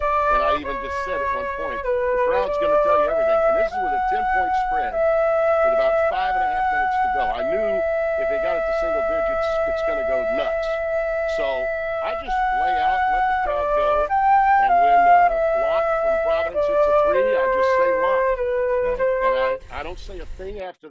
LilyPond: \new Staff \with { instrumentName = "flute" } { \time 4/4 \tempo 4 = 98 d''4 cis''2 b'4 | d''4 e''4 fis''2 | e''2 fis''2 | e''1~ |
e''1 | fis''2 d''4 g''4 | f''4 e''2 d''4 | c''2 b'4 c''4 | }